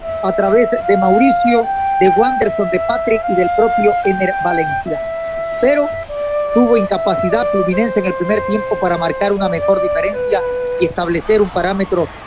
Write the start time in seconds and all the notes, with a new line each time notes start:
0.00 E5
0.80 F5
1.61 G5
2.42 E5
3.22 F5
4.02 G5
4.84 E5
6.08 D5
6.90 E5
7.29 D5
7.71 C5
9.36 D5
10.13 B4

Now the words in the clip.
a través de Mauricio, de Wanderson, de Patrick y del propio Ener Valencia. Pero tuvo incapacidad Fluminense en el primer tiempo para marcar una mejor diferencia y establecer un parámetro